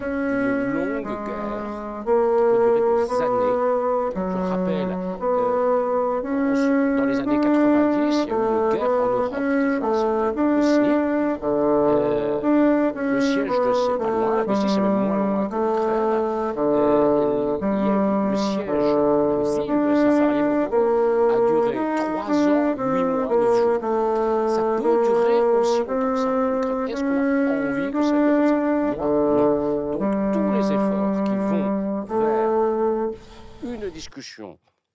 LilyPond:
\new Staff \with { instrumentName = "bassoon" } { \time 4/4 \tempo 4 = 58 cis'4 gis4 ais4 b4 | fis4 b4 cis'4 d'4 | a8 b8 cis'8 a8 d'4 d4 | d'8 cis'8 b8 a8 g4 a4 |
d4 g4 d4 d'4 | ais4 dis'8 d'8 c'8 ais8 a4 | ais4 c'4 cis'4 d'4 | d4 g2 a4 | }